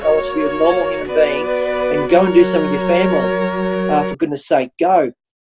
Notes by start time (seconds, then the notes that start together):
0.00 A#3 F#4 C#5
1.05 B3 B4 D5
2.08 F#3 A#4 C#5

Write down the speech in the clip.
I want you to be a normal human being and go and do something with your family. Uh, for goodness sake, go.